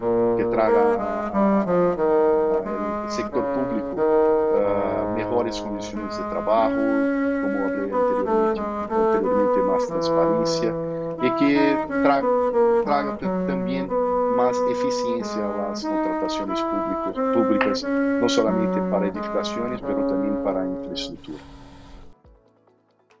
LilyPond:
\new Staff \with { instrumentName = "bassoon" } { \time 4/4 \tempo 4 = 91 ais,4 ais8 gis8 g8 f8 dis4 | gis4 cis4 dis4 gis,4~ | gis,4 gis4 cis'2 | b8 a8 gis8 a8 b4 e4~ |
e4 e'8 dis'8 cis'8 b8 ais8 gis8 | fis4 b2 gis4 | dis'4 e'4 c'4 cis'4 | fis4 gis4 cis2 | }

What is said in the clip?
que traga ao setor público uh, melhores condições de trabalho, como falei anteriormente, anteriormente mais transparência e que tra traga também mais eficiência às contratações públicas, não somente para edificações, mas também para a infraestrutura.